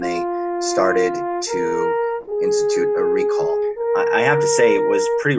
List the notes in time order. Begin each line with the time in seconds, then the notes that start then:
0.00 F4
1.46 A#4
2.27 G#4
3.76 A#4